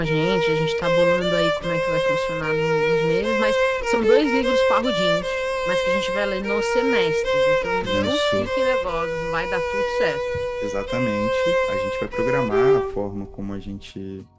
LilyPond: \new Staff \with { instrumentName = "violin" } { \time 4/4 \tempo 4 = 149 ais'2 c''4 d''4 | c''2 ais'2 | c''4. ais'8 a'8 ais'8 c''4 | d''4 c''2. |
ais'2 c''4 ais'8 c''8 | d''4 c''4 b'2~ | b'2. c''4~ | c''2 b'4 g'4 | }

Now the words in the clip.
a gente. A gente tá bolando aí como é que vai funcionar no, nos meses, mas são dois livros parrudinhos, mas que a gente vai ler no semestre. Então não Isso. fiquem nervosos, vai dar tudo certo. Exatamente. A gente vai programar a forma como a gente.